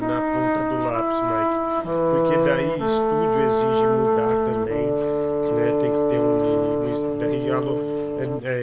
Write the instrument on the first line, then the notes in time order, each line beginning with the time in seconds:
bassoon
0.00 D#4
0.92 E4
1.84 E3
2.78 A3
4.69 D3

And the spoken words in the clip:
na ponta do lápis, Mike. Porque daí estúdio exige mudar também. Né? Tem que ter um. Daí a é,